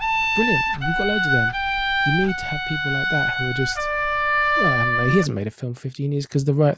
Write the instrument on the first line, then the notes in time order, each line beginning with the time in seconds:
oboe
0.00 A5
0.80 F#5
1.53 G5
2.27 F#5
3.76 D5